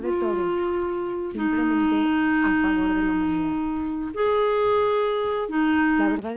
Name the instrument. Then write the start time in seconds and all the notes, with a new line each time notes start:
clarinet
0.00 F4
1.35 D#4
4.14 G#4
5.49 D#4